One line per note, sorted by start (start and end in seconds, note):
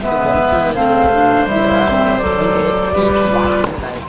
0.00 0.75 G#3
0.00 0.73 B3
0.00 0.74 B4
0.00 0.73 E5
0.73 1.45 A3
0.73 1.10 C4
0.73 2.93 C5
0.73 1.47 F5
1.12 1.48 D4
1.45 2.18 G3
1.45 1.86 E4
1.45 2.17 E5
1.86 2.21 C4
2.17 2.95 F#3
2.17 2.92 A4
2.17 3.64 D5
2.92 3.67 G3
2.92 3.29 G4
2.92 3.66 B4
3.29 3.66 F4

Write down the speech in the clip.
我们是那个啥，那个全国第一批佤族来